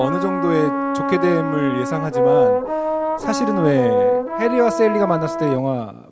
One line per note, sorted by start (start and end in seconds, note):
0.00 2.10 C#4
2.10 2.64 B3
2.66 3.20 D#4
3.22 3.73 C#4
3.73 4.26 B3
4.26 5.59 E4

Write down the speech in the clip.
어느 정도의 좋게 됨을 예상하지만 사실은 왜 해리와 셀리가 만났을 때 영화